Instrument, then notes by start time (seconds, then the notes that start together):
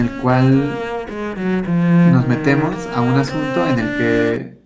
cello
0.01 C#4
0.30 C4
0.53 A#3
1.09 G#3
1.36 F#3
1.66 F3
2.18 D#3
2.72 A#3
3.29 C4
3.79 D4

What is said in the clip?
el cual nos metemos a un asunto en el que